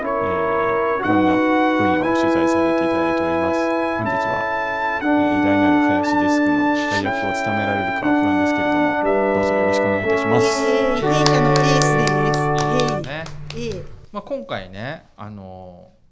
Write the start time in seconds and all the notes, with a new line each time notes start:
0.00 C#4 E4 A#4 C#5
0.99 D#4 F#4 F#5
1.05 B4
2.02 E4 G#5
4.02 C#4 A4 A5
5.00 D4 F#5
6.02 A5
7.01 C#4 E4 G5
8.01 D4 F#5
9.01 G3 B4 E5
10.02 A3 C#4 A4
11.01 D3 F#4 D5